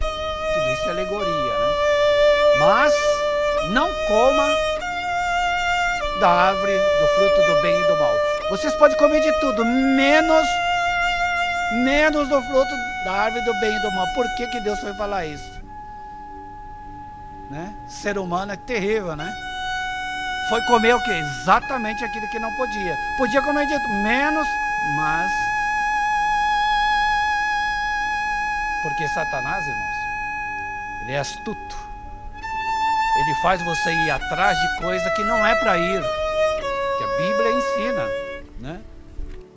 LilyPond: \new Staff \with { instrumentName = "violin" } { \time 4/4 \tempo 4 = 50 dis''4 d''2 dis''4 | f''4 d''2 dis''4 | f''2 fis''2~ | fis''4 gis''2. |
fis''2 gis''2~ | gis''1~ | gis''2. a''4 | gis''8 fis''8 e''4 dis''8 cis''4. | }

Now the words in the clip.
Tudo isso é alegoria, né? Mas não coma da árvore do fruto do bem e do mal. Vocês podem comer de tudo, menos menos do fruto da árvore do bem e do mal. Por que, que Deus foi falar isso? Né? Ser humano é terrível, né? Foi comer o quê? Exatamente aquilo que não podia. Podia comer de tudo, menos, mas. Porque Satanás, irmãos, ele é astuto. Ele faz você ir atrás de coisa que não é para ir. Que a Bíblia ensina, né?